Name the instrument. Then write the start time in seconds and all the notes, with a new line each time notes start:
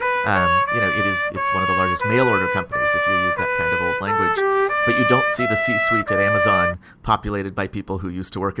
trumpet
0.00 B4
0.33 C#5
0.66 D5
1.35 C#5
1.99 B4
2.71 D5
3.36 B4
4.06 A4
4.36 G4
4.69 D5
5.37 E5
6.06 D5